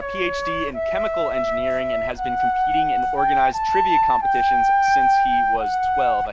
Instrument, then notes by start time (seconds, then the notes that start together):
flute
0.00 C#5
0.73 E5
2.15 F#5
3.16 G5
3.53 A5
4.21 G5
5.57 F#5